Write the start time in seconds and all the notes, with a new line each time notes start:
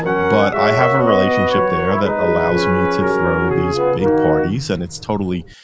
0.00 F#3 C#4 A#4 F#5
0.52 G#3 F#4 C#5 E5
0.78 A#3
1.01 B3 D#5
1.27 B4
1.51 F#3 C#5
1.76 A#4
1.92 E4
2.01 G#3 D#4 G#4 B4
2.25 F#3
2.50 F3 C#4
3.01 F#3 A#4
3.24 F#4
3.49 C#3 G#4
3.72 B3 F4
3.98 D#3 A#3 D#4
4.04 F#4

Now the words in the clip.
but I have a relationship there that allows me to throw these big parties, and it's totally